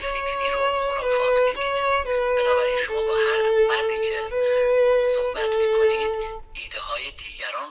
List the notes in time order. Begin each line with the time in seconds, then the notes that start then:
0.00 C#5
1.02 B4
1.56 C#5
2.05 B4
2.88 A4
4.30 B4
5.35 A4